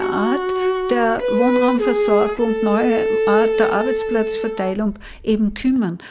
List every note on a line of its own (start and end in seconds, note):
0.00 1.18 F#4
1.19 1.78 B4
1.78 2.37 G#4
2.38 4.73 A4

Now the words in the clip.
Art der Wohnraumversorgung, neue Art der Arbeitsplatzverteilung eben kümmern.